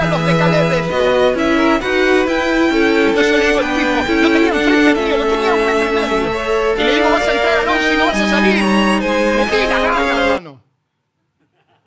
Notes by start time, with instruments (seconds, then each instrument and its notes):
0.00 cello E3, viola G#4, violin B4 E5
0.89 cello B3, viola F#4, violin D#5
1.34 cello C#4, viola E4, violin E5
1.55 violin A#4
1.80 cello D#4, viola F#4, violin B4 F#5
2.26 cello E4, viola E4, violin G5
2.70 cello C#4, violin A4
3.15 cello D4, viola D4, violin F#5
3.59 cello B3, violin B4 G5
4.06 cello C#4, viola E4, violin A4
4.50 viola D4, cello D4, violin F#5
4.94 cello A3, viola C#4, violin E5
6.29 viola A4, violin C#5
6.76 cello D4, violin D5 F5
7.20 cello A#3, viola A#4
7.66 cello D#4, violin D#5 G5
8.12 cello G3, viola D#4, violin G#5
8.55 violin C#5 A#5
9.00 cello G#3, violin C5 G#5
9.46 cello C4, viola G#4, violin D#5
9.92 cello C#4, violin C#5 F5
10.15 violin C5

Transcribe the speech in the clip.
a los de Caleb esto. Y entonces yo le digo al tipo, lo tenía enfrente mío, lo tenía a un metro y medio. Y le digo, vas a entrar al 11 y no vas a salir. Me di la gana, hermano.